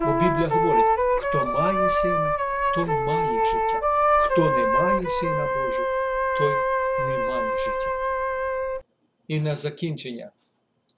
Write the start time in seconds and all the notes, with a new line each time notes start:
0.00 E4
0.49 A4
0.96 B4
1.22 C#5
1.44 D5
2.37 C#5
2.87 A4
3.81 D5
4.29 C5
5.03 B4
5.23 C5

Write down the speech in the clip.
Бо Біблія говорить, хто має сина, той має життя. Хто не має Сина Божого, той не має життя. І на закінчення,